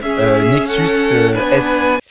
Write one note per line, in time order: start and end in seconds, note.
0.00 1.33 C#4
0.00 1.32 C#4
0.00 0.68 G#4
0.00 0.67 E5
0.67 1.34 A4
0.67 1.33 F#5
1.32 2.00 B3
1.32 1.99 D4
1.32 2.00 B4
1.32 2.00 G#5